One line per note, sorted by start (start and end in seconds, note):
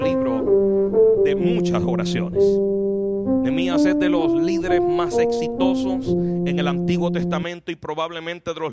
0.00 0.44 C4
0.45 0.91 G3
0.92 1.15 A3
1.15 1.38 G3
1.38 2.31 F3
2.34 3.25 G3
3.25 3.71 C4
3.71 4.17 D4
4.17 4.63 E4
4.68 5.11 F4
5.11 5.57 A#3
5.57 6.04 C4
6.06 7.43 F3